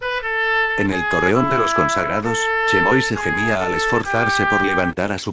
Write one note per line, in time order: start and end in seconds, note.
0.01 0.22 B4
0.22 0.89 A4
0.91 1.33 G#4
1.33 2.23 E4
2.24 3.13 A4
3.13 3.58 G#4
3.58 4.03 A4
4.04 4.93 G4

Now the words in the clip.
En el torreón de los consagrados, Chemoy se gemía al esforzarse por levantar a su